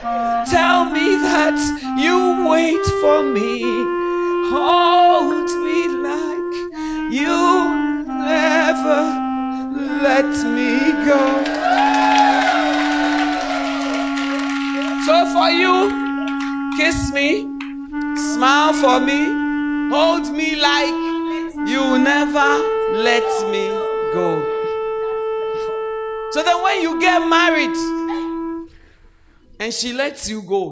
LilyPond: \new Staff \with { instrumentName = "clarinet" } { \time 4/4 \tempo 4 = 67 ais8 c'8 d'4 c'4 g'4 | f'2.~ f'8 dis'8 | d'4 c'2 d'4~ | d'4 cis'4 d'4 cis'4~ |
cis'1 | d'2. e'4 | d'4 a'2.~ | a'2 e'2 | }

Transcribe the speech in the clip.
Tell me that you wait for me. Hold me like you never let me go. So for you, kiss me, smile for me, hold me like you never let me go. So then when you get married, and she lets you go.